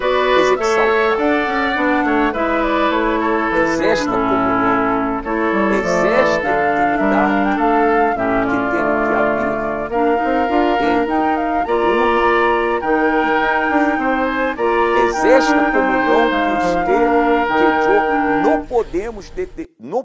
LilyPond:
<<
  \new Staff \with { instrumentName = "flute" } { \time 4/4 \tempo 4 = 103 d''4 e''4 fis''2 | e''8 d''8 cis''4 b'4 a'4~ | a'4 cis''4 d''4 f''4 | e''8 f''16 g''16 f''4 e''8 d''4.~ |
d''4 f''2 g''8 f''8 | ais''2 g''2~ | g''8 gis''8 ais''4 g''2 | f''2 g''2 | }
  \new Staff \with { instrumentName = "oboe" } { \time 4/4 b'4 cis''4 d''4. cis''8 | b'4. a'4 gis'8 e'4~ | e'4 a'2. | ais'4 a'4 g'8 f'4.~ |
f'4 ais'2. | d''2 ais'2 | c''4 d''4 ais'4 c''4~ | c''4 ais'2. | }
  \new Staff \with { instrumentName = "clarinet" } { \time 4/4 fis'4 a'2 d'4 | e'2~ e'8. d'16 cis'4~ | cis'4 e'4 a4 d'4~ | d'2 cis'4 a4~ |
a4 d'8 dis'8 f'8 d'8 dis'4 | f'2 dis'2~ | dis'4 f'4 dis'2~ | dis'4 d'4 dis'4 d'4 | }
  \new Staff \with { instrumentName = "bassoon" } { \time 4/4 b4 a4 d'8 cis'8 b8 a8 | gis4 a4 e4 a,4~ | a,4 a8 g8 f8 e8 d4 | g4 a4 a,4 d4~ |
d4 ais8 c'8 d'8 ais8 dis'4 | ais2 dis4 dis'8 d'8 | c'4 ais4 dis'8 d'8 c'8 ais8 | gis8 f8 ais4 dis2 | }
>>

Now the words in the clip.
é exaltá-lo. É esta comunhão, é esta intimidade que tem que haver entre uno e Deus. É esta comunhão que você que não podemos não